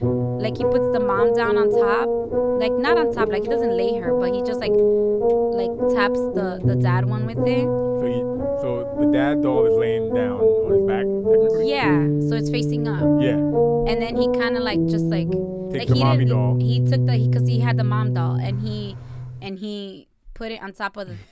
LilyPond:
\new Staff \with { instrumentName = "tuba" } { \time 4/4 \tempo 4 = 104 b,4 b4 ais8 gis8 ais4 | b4 ais8 gis8 ais4 b4 | gis4 ais4 b4 fis8 b,8~ | b,8. b4.~ b16 cis'4 d'8~ |
d'8 a4 b8 a8 g4 a8~ | a8 d2 d'4 ais8~ | ais8 b4 e4 fis4 b,8~ | b,1 | }